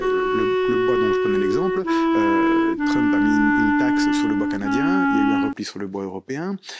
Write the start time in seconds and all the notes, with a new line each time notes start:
0.00 F#4
1.84 E4
2.76 D4
4.61 C#4